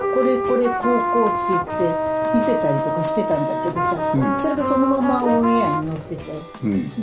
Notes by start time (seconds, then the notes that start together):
0.00 G4
0.64 F#4
0.83 F4
1.67 D#4
3.75 F4
3.96 D#4
4.20 C#4
4.58 C4
5.02 C#4
5.24 D#4
5.42 F4